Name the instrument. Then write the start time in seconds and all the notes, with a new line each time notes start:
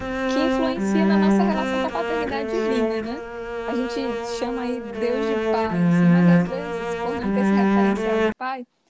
cello
0.00 C4
0.76 G3
1.53 C4
1.89 A#3
2.30 A3
3.04 A#3
4.94 A3
5.70 F3
6.46 A#3
7.22 G3
7.96 A3